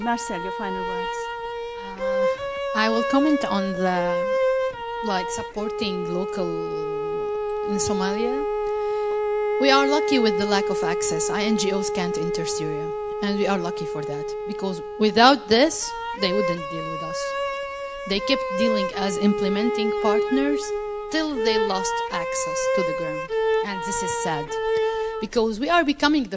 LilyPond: \new Staff \with { instrumentName = "violin" } { \time 4/4 \tempo 4 = 76 ais'2~ ais'8 c''8 cis''4~ | cis''4 c''4 ais'4 gis'4~ | gis'1~ | gis'1~ |
gis'1 | ais'8 c''8 cis''2 c''4 | gis'2. a'8 ais'8 | c''4. a'8 ais'4 a'4 | }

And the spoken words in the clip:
Marcel, your final words. Uh, I will comment on the like supporting local in Somalia. We are lucky with the lack of access. NGOs can't enter Syria, and we are lucky for that because without this, they wouldn't deal with us. They kept dealing as implementing partners till they lost access to the ground, and this is sad because we are becoming the